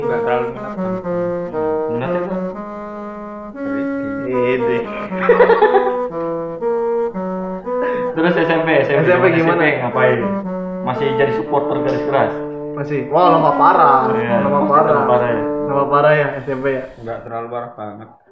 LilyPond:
\new Staff \with { instrumentName = "bassoon" } { \time 4/4 \tempo 4 = 118 ais4 gis8 fis8 f4 dis4 | f8 fis8 gis2 cis'4~ | cis'8 b8 ais8 gis8 fis4 b4 | e4 ais4 fis4 b4 |
e2.~ e8 a8 | g8 fis4 a4 d4.~ | d2 d'8 cis'8 b8 a8 | g4 a4 d2 | }